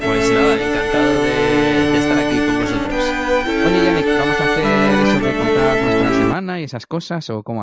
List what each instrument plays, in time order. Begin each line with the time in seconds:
0.00 cello A3, viola C#4, violin A4 E5
0.57 cello D4, viola D4, violin F#5
1.15 cello D3
2.32 cello D4
2.63 cello C#4
2.90 cello B3, violin B4 G5
3.45 cello C#4, viola E4, violin A4
4.03 viola D4, cello D4, violin F#5
4.61 cello G3, violin B4 E5
4.89 violin F#5
5.05 violin G5
5.19 cello A3, violin A4 E5
5.76 cello A2, viola C#4
6.07 violin G4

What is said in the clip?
Pues nada, encantado de, estar aquí con vosotros. Oye, Yannick, ¿vamos a hacer eso de contar nuestra semana y esas cosas o cómo